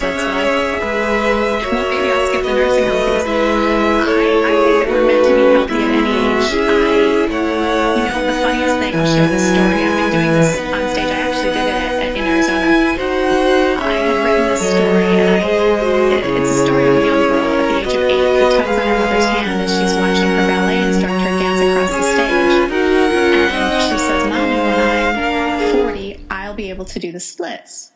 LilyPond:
<<
  \new Staff \with { instrumentName = "violin" } { \time 4/4 \tempo 4 = 74 e''2. dis''4 | e''4 cis''4 b'4 e''4~ | e''4 fis''2 gis''4~ | gis''4 fis''2 gis''4 |
fis''4 e''4 dis''2 | cis''2 dis''4 f''4 | fis''2 ais''4 gis''4 | fis''2 f''2 | }
  \new Staff \with { instrumentName = "violin" } { \time 4/4 cis''4 b'4 cis''4 b'4~ | b'4 a'8 gis'8 fis'4 e'8 fis'8 | gis'4 cis''4 b'2~ | b'1 |
c''4 cis''2 c''4 | gis'4. ais'8 b'2 | ais'2 cis''4. b'8 | ais'4 dis''8 cis''8 c''4 ais'8 gis'8 | }
  \new Staff \with { instrumentName = "viola" } { \time 4/4 gis'2 fis'2 | e'2 dis'8 cis'8 b4 | e'2 dis'4 e'4~ | e'4 dis'2 e'4 |
fis'4 gis'4 a'4 gis'8 fis'8 | e'2 fis'4 gis'4 | cis'2 fis'4 gis'8 f'8 | fis'8 f'8 dis'2 d'4 | }
  \new Staff \with { instrumentName = "cello" } { \time 4/4 cis'4 gis4 ais4 b8 a8 | gis4 a2 gis4 | cis'4 a4 b4 e8 fis8 | gis8 e8 b2 e'4 |
dis'4 cis'4 fis4 gis4 | cis4 cis'4 b4 gis4 | fis2. cis'4 | dis'8 cis'8 c'8 ais8 gis4 ais4 | }
>>